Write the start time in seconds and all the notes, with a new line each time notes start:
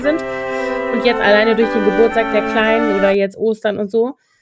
0.00 C3 C4 G4 E5
0.55 B3
1.06 A3 A4 F#5
1.58 B3 D4 G4 G5
2.10 A3 C#4 A4
2.63 D4 F#5